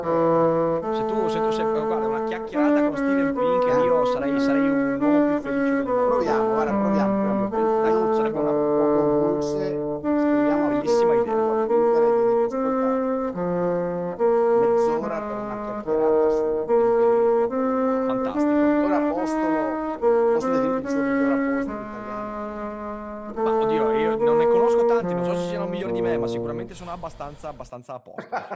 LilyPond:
\new Staff \with { instrumentName = "bassoon" } { \time 4/4 \tempo 4 = 72 e4 a2 d'8 cis'8 | b4 cis'4 d'8 cis'8 b8 a8 | g4 a4 d2 | d'4 ais8 a8 ais4 c'4 |
f4 ais4 gis4 dis4 | ais4 c'4 d'4 dis'4 | ais8 c'8 cis'4 gis2 | a4 ais4 f4 ais,4 | }